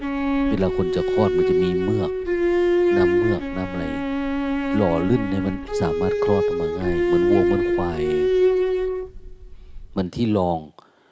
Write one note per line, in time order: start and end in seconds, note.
0.00 0.57 C#4
0.59 2.25 F#4
2.25 3.39 F4
3.39 5.65 C#4
5.67 6.80 G#4
6.81 7.92 F4
7.92 9.06 F#4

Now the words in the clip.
เวลาคนจะคลอดมันจะมีเมือกน้ำเมือกน้ำอะไรหล่อลื่นให้มันสามารถคลอดออกมาง่าย เหมือนวัวเหมือนควายมันที่ลอง